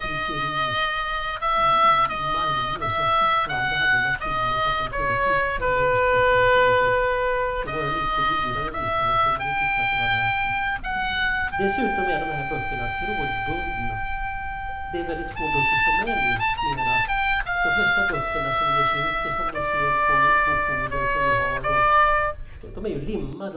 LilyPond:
\new Staff \with { instrumentName = "oboe" } { \time 4/4 \tempo 4 = 86 dis''2 e''4 dis''4 | e''4 fis''4 dis''4 cis''4 | b'2. dis''4~ | dis''8 e''4 g''2 fis''8~ |
fis''8 g''2.~ g''8~ | g''2 a''4 g''8 a''16 ais''16 | a''8 g''8 f''4 e''2 | d''2 cis''4 d''4 | }